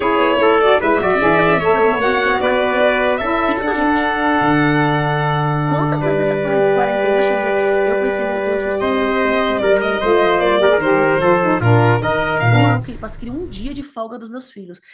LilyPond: <<
  \new Staff \with { instrumentName = "violin" } { \time 4/4 \tempo 4 = 150 cis''4. d''8 e''2~ | e''4 fis''4 d''2 | e''4 fis''2.~ | fis''2. d''4~ |
d''1~ | d''2 dis''2 | d''8 dis''4. d''4 c''4~ | c''4 ais'4 dis''4 f''4 | }
  \new Staff \with { instrumentName = "trumpet" } { \time 4/4 gis'4 a'4 b'8 d''4. | cis''2 b'2 | a'1~ | a'2. b'4~ |
b'1~ | b'2 c''2 | ais'4 c''4. ais'4. | a'4 f'4 ais'2 | }
  \new Staff \with { instrumentName = "saxophone" } { \time 4/4 e'4. fis'8 e'8 fis'8 gis'4 | a'4 fis'2. | e'4 d'2.~ | d'1 |
g'1~ | g'1~ | g'4 f'4. g'16 gis'16 g'4 | f'8 dis'8 d'4 dis'4~ dis'16 d'8. | }
  \new Staff \with { instrumentName = "tuba" } { \time 4/4 cis'8 b8 a4 gis8 fis8 e4 | a4 ais4 b2 | cis'4 d'2 d4~ | d2. g4~ |
g1~ | g2 c'2 | g4 a4 ais4 dis4 | f4 ais,4 dis4 ais,4 | }
>>